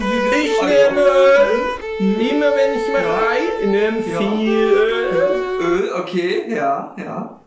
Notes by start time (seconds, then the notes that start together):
0.00 B4
0.43 A4
0.67 G#4
0.89 F#4
1.34 B4
1.81 A4
4.44 G4
4.90 F#4